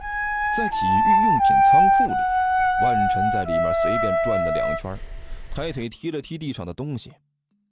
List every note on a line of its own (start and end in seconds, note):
0.00 0.69 G#5
0.70 1.38 A5
1.38 2.07 G5
2.07 3.44 F#5
3.44 4.82 E5